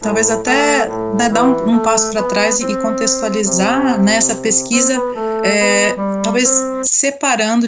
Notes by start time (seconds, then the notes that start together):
0.01 A2
0.45 A3
0.86 A2
1.30 E3
1.70 A3
2.15 B3
2.59 C4
3.43 C3
4.71 C4
4.93 B3
5.14 A3
5.58 B3
5.96 G3
6.43 C4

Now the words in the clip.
talvez até né, dar um, um passo para trás e contextualizar nessa né, pesquisa, é, talvez separando,